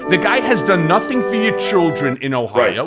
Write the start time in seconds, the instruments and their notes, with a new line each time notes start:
0.00 trombone A3, tuba D4, horn F#4, trumpet D5
1.07 tuba G3, trombone B3, horn G4
1.62 trumpet E5